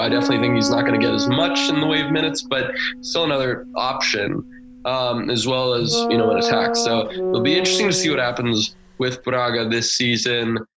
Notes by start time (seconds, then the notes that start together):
0.00 C#4
2.35 B3
5.85 A#3
7.06 F#3